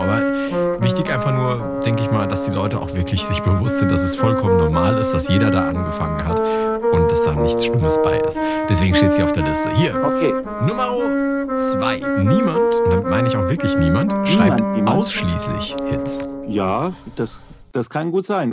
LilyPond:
\new Staff \with { instrumentName = "bassoon" } { \time 4/4 \tempo 4 = 115 cis'4 f8 fis8 gis4 cis4~ | cis2 gis4 cis'4 | c'8 ais8 c'4 cis'4 gis4 | a4 ais4 ais,4 dis4 |
dis'4 d'4 dis'4 c'4 | gis4 cis'4 c'4 cis'8 c'8 | ais4 c'4 cis'4 g4~ | g4 gis4 cis2 | }